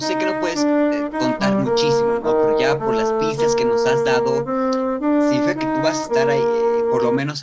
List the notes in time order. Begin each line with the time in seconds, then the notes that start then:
0.01 D#4
0.54 D4
1.12 D#4
1.39 G3
1.64 A#3
2.22 D#3
2.78 A3
3.37 A#3
4.44 C4
5.00 D4
5.55 D#4
6.08 A#3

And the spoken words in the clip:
sé que no puedes eh, contar muchísimo, ¿no? Pero ya por las pistas que nos has dado, significa que tú vas a estar ahí, eh, por lo menos